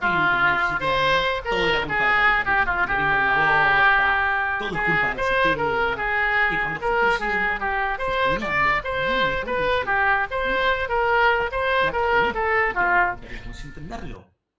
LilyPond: \new Staff \with { instrumentName = "oboe" } { \time 4/4 \tempo 4 = 146 f'2 c''4. ais'8~ | ais'8 gis'4. g'8 f'8 g'4~ | g'2.~ g'8 gis'8~ | gis'8 c''4 ais'4 gis'4.~ |
gis'8 ais'4 gis'4 g'4 c''8~ | c''8 d''4 c''4. b'4 | g'4 c''4. ais'4. | c''4 ais'4 a'4 f'4 | }